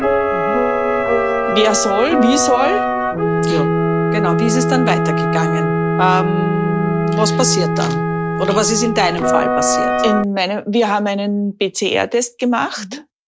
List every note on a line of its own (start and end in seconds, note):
0.00 0.53 C#4
0.00 1.06 G#4
0.00 2.09 C#5
0.00 2.11 E5
0.53 1.05 B3
1.06 2.09 A#3
1.06 2.10 G4
2.09 3.12 B3
2.09 3.15 F#4
2.09 10.24 B4
2.09 3.16 D#5
3.12 9.17 E3
3.12 9.20 G#4
3.12 9.21 E5
9.19 10.24 B3
9.19 10.24 F#4
9.19 10.24 D#5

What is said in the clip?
Mhm. Wer soll? Wie soll? Ja. Genau. Wie ist es dann weitergegangen? Ähm, was passiert dann? Oder was ist in deinem Fall passiert? In meinem, wir haben einen PCR-Test gemacht mhm.